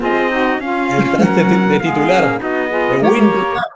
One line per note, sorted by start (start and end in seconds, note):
0.00 0.58 C4
0.00 0.29 F4
0.00 0.31 G#4
0.00 0.60 D#5
0.29 0.59 D#4
0.29 0.61 F#4
0.58 1.18 C#4
0.58 1.79 C#4
0.58 1.22 F4
0.58 1.20 F5
1.19 1.79 F#3
1.19 1.82 A#4
1.19 1.79 F#5
1.79 2.10 G#3
1.79 2.11 B3
1.79 2.39 G#4
1.79 2.39 F5
2.10 2.40 A#3
2.10 2.38 C#4
2.38 3.00 B3
2.38 2.68 D#4
2.38 2.69 F#4
2.38 3.02 D#5
2.69 2.99 F4
2.69 2.98 G#4
2.99 3.58 A#3
2.99 3.58 G4
2.99 3.58 A#4
2.99 3.58 C#5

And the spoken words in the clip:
Uh, entraste de titular, de, win.